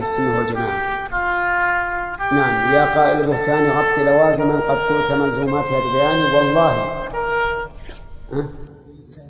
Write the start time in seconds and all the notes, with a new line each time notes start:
0.00 A4
0.54 G4
1.11 F4
2.18 G4
3.30 A4
4.38 A#4
5.46 C5
7.13 A#4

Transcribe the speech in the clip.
السنة والجماعة نعم يا قائل البهتان غط لوازما قد قلت ملزوماتها ببيان والله ها؟